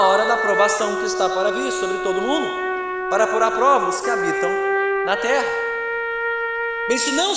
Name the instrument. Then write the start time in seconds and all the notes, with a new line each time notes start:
trumpet
0.00 A4
0.82 F#4
4.03 G4
5.11 A#4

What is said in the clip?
hora da provação que está para vir sobre todo o mundo, para pôr à prova os que habitam na terra. Bem, isso não